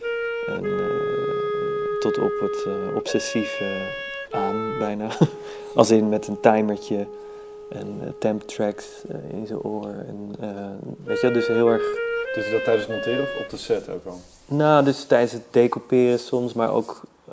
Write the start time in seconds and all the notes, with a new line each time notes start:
0.00 A#4
0.61 G#4
3.05 C#5
4.31 A4
4.90 G#4
11.06 A#4
11.64 G#4
11.94 A#4
12.24 C5
12.88 C#5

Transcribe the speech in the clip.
En tot op het obsessieve aan, bijna. Als in met een timertje en eh, temp tracks eh, in zijn oor. En, eh, weet je wel, dus heel erg... Hij dat tijdens het monteren of op de set ook al? Nou, dus tijdens het decouperen soms, maar ook